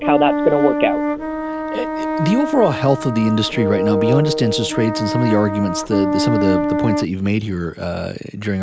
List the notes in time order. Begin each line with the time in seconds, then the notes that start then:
0.00 D4
1.18 D#4
3.52 D#3
4.68 D#4
5.89 D4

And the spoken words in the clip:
how that's going to work out the overall health of the industry right now, beyond just interest rates and some of the arguments, the, the some of the, the points that you've made here uh, during